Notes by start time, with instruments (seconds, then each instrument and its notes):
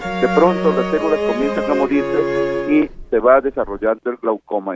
0.00 cello F#3, viola A#4, violin C#5 F5
0.45 violin D#5
0.95 cello G#3, viola G#4
1.40 violin C5
1.67 viola F#4
1.87 cello C#3, viola F4, violin G#4 C#5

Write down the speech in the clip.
de pronto las células comienzan a morirse y se va desarrollando el glaucoma.